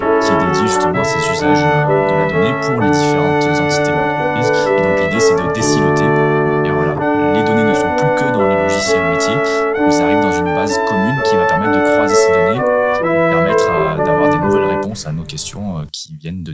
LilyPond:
<<
  \new Staff \with { instrumentName = "trumpet" } { \time 4/4 \tempo 4 = 129 a'2 e''4 fis''4 | e''2 fis''2~ | fis''2 e''4. d''8~ | d''2. fis''4~ |
fis''2 e''2~ | e''4 fis''4. g''8 a''4~ | a''4 fis''4 e''4 d''4 | e''4 c''4 d''4 b'4 | }
  \new Staff \with { instrumentName = "horn" } { \time 4/4 e'4 fis'4 a'2 | b'4 a'2.~ | a'4 b'2 a'4 | fis'2. a'4~ |
a'4 b'2 a'4~ | a'1 | cis''4 d''4 cis''4 b'4~ | b'4. a'16 g'16 a'4 g'4 | }
  \new Staff \with { instrumentName = "trombone" } { \time 4/4 cis'4. d'8 e'4 d'4~ | d'4 cis'4 d'2~ | d'2. cis'4 | a2. d'4~ |
d'2. cis'4~ | cis'4 d'2 e'4 | a'2. fis'4 | e'2 d'2 | }
  \new Staff \with { instrumentName = "tuba" } { \time 4/4 a8 gis8 fis4 cis4 d4 | g4 a4 d2 | d'8 cis'8 b8 a8 g4 a4 | d2. d'4~ |
d'8 cis'8 b4 g4 a4~ | a4 d'2 cis'4 | a4 d'4 a4 b4 | e4 a8 g8 fis8 d8 g4 | }
>>